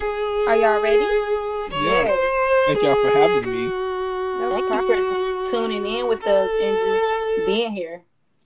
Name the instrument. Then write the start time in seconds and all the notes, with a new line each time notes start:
violin
0.00 G#4
1.71 C#5
2.07 C5
2.74 G#4
3.44 F#4
6.20 A4